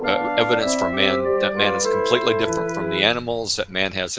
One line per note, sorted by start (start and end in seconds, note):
0.00 0.61 B3
0.00 0.64 D4
0.00 0.94 D5
0.00 0.61 F5
0.61 1.24 C4
0.61 0.92 E4
0.61 1.22 E5
0.92 1.53 G4
0.92 1.54 C5
1.24 1.82 G3
1.24 1.84 D5
1.54 1.83 F4
1.54 2.15 B4
1.82 2.43 A3
1.82 3.06 E4
1.82 2.46 C5
2.15 2.76 A4
2.46 3.07 E3
2.46 3.08 B4
2.76 3.07 G#4